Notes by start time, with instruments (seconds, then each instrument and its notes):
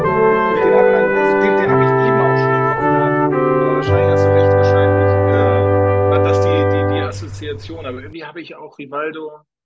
0.00 tuba F#3, trombone A3, horn A4, trumpet C5
0.57 tuba G3, trombone B3, trumpet B4
1.11 trombone D4, horn G4
1.66 tuba C3, trombone E4, trumpet A4
2.78 tuba D3, trombone D4, horn F#4
3.30 trombone C4, trumpet G4
3.85 tuba G2, trombone B3, horn D4